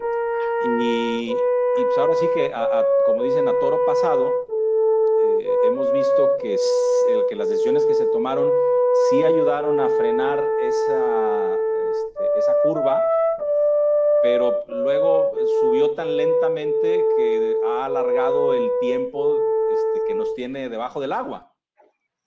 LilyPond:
\new Staff \with { instrumentName = "horn" } { \time 4/4 \tempo 4 = 94 ais'2 b'2 | cis''4 b'2 a'4~ | a'8 b'8 cis''4 b'4. a'8~ | a'4 b'2 a'4~ |
a'2. d''4 | e''4 d''2 cis''4 | a'4 b'4 a'2 | b'2 a'2 | }